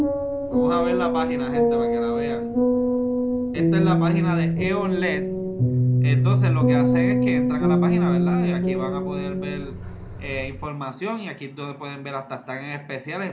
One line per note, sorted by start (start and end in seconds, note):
0.00 0.51 C#4
0.52 1.53 B3
1.53 2.54 A#3
2.54 3.55 B3
3.55 4.57 E3
4.58 5.58 F#3
5.58 6.60 B2
6.60 7.59 B3
7.59 8.61 F3
8.61 9.63 F#3